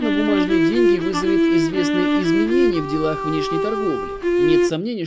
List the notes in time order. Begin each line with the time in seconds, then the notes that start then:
0.00 D4
0.48 E4
0.73 F4
1.01 E4
1.12 D4
1.23 E4
1.74 D4
2.23 E4
2.48 F4
2.73 G4
4.22 F4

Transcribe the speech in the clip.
на бумажные деньги вызовет известные изменения в делах внешней торговли. Нет сомнений,